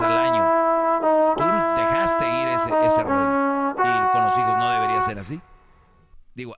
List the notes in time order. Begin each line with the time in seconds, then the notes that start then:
0.00 E4
1.02 D#4
1.38 E4
2.70 D#4
3.07 C#4
3.77 F#4